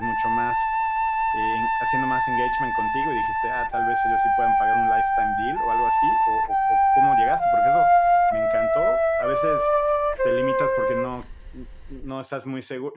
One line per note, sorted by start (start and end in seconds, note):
0.00 3.69 A5
3.70 5.54 G5
5.54 6.46 A5
6.47 7.38 G5
7.38 8.31 F5
8.31 9.23 E5
9.23 10.15 D5
10.17 11.10 C5